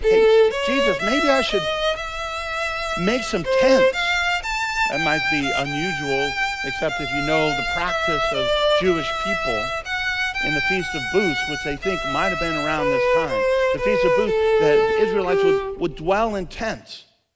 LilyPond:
\new Staff \with { instrumentName = "violin" } { \time 4/4 \tempo 4 = 122 a'4 cis''4 e''4 dis''4 | e''2. c''4 | f''4 a''4 g''4 f''8 g''8~ | g''2 f''2 |
e''4 d''4 e''2 | fis''4 g''4 fis''2 | e''2 b'4 c''4 | b'4 a'2 g'4 | }